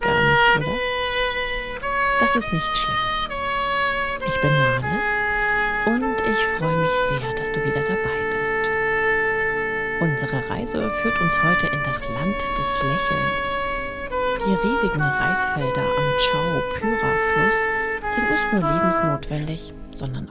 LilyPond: \new Staff \with { instrumentName = "oboe" } { \time 4/4 \tempo 4 = 100 ais'4 b'2 cis''4 | dis''4. cis''4. c''4 | gis'2 a'4 b'4 | a'1~ |
a'2 d''2 | cis''2.~ cis''8 b'8 | ais'4 fis'4 b'2 | a'2 gis'4 e'4 | }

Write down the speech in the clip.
gar nicht, oder? Das ist nicht schlimm. Ich bin Nale und ich freue mich sehr, dass du wieder dabei bist. Unsere Reise führt uns heute in das Land des Lächelns. Die riesigen Reisfelder am Chao Phyra Fluss sind nicht nur lebensnotwendig, sondern